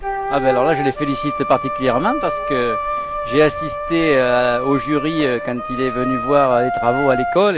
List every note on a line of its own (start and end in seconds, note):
0.02 0.94 G4
0.94 5.55 D5
5.55 6.47 D#5
6.48 7.36 F5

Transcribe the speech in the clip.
Ah ben alors là, je les félicite particulièrement parce que j'ai assisté euh, au jury euh, quand il est venu voir les travaux à l'école